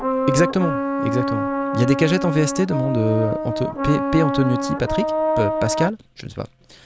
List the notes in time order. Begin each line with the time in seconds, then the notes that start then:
0.00 C4
0.54 C#4
2.68 D#4
3.75 C#4
4.83 D#4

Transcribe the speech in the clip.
Exactement, exactement. Il y a des cagettes en VST, demande euh, Anto- P, P. Antoniotti, Patrick, Pascal, je ne sais pas.